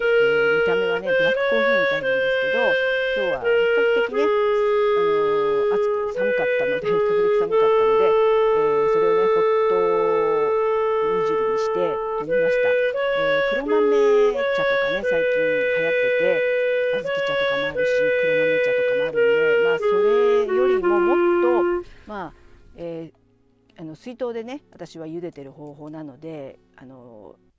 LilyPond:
\new Staff \with { instrumentName = "clarinet" } { \time 4/4 \tempo 4 = 88 ais'4. c''8 cis''4 c''4~ | c''4 ais'4 gis'2~ | gis'4 b'4 gis'4 a'4~ | a'1~ |
a'2 b'4 cis''4 | gis'4 cis''4 b'2~ | b'4 cis''4 b'2 | ais'4 gis'4 fis'8 f'4. | }